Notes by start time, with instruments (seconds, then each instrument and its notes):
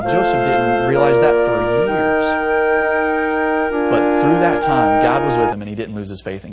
0.00 bassoon A3, horn F4, clarinet C5, flute F5
0.92 bassoon A#3, clarinet A#4, flute D5
1.85 bassoon D#3, horn D#4, flute G5
2.80 bassoon D#4
3.69 bassoon D4, horn F4, flute G#5
4.61 horn D#4, bassoon D#4, flute G5
5.08 horn F4, flute G#5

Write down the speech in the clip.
Joseph didn't realize that for years. But through that time, God was with him and he didn't lose his faith in